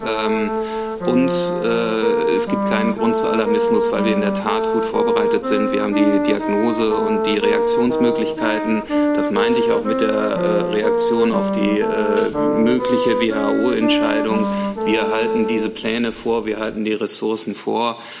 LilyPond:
\new Staff \with { instrumentName = "bassoon" } { \time 4/4 \tempo 4 = 122 a2 f2 | ais4 g4 a4 ais4 | g4 a4 ais4 c'4 | d'4 dis'4 a4 ais4 |
dis4 dis'4 d'4 ais4 | c'4 f4 ais4 g4 | a4 d4 b4 cis'4 | d'4 g4 a2 | }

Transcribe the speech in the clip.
Ähm, und äh, es gibt keinen Grund zu Alarmismus, weil wir in der Tat gut vorbereitet sind. Wir haben die Diagnose und die Reaktionsmöglichkeiten. Das meinte ich auch mit der äh, Reaktion auf die äh, mögliche WHO-Entscheidung. Wir halten diese Pläne vor, wir halten die Ressourcen vor.